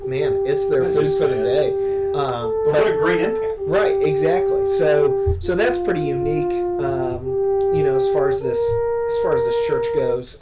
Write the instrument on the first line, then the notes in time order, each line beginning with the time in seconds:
horn
0.00 G4
2.39 A4
3.57 G4
5.43 F4
7.22 G4
8.40 A#4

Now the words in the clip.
man, it's their That's food just for the day. Um, But, what a great impact. Right, exactly. So so that's pretty unique, um, you know, as far as this as far as this church goes.